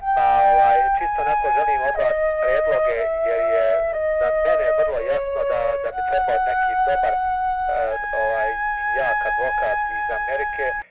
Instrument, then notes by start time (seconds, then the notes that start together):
flute
0.00 G5
0.98 G#5
1.94 D#5
2.96 E5
3.93 D#5
4.94 C#5
5.90 F#5
7.87 G#5